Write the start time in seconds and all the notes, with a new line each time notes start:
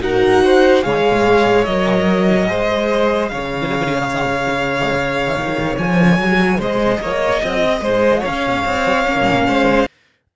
0.00 D#4 F#4 A#4 F#5
0.43 C5
0.82 G#3 G#4 C#5 F5
1.64 F#3 A#4 D#5
2.45 G#3 G#4 C5
3.29 C#3 C#5 F5
5.35 D#3
5.78 F3 G#5
6.18 F#3
6.58 G#3 C5 D#5
7.00 A#3 C#5
7.41 C4 D#5
7.81 G#3 C5
8.19 C#5 F5
8.26 C#4
8.64 C4
9.05 A#3 C#4
9.47 G#3 C5